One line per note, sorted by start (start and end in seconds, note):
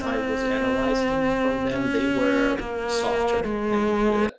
0.00 1.71 C4
1.71 2.57 C#4
2.59 3.44 A#3
3.44 4.29 G#3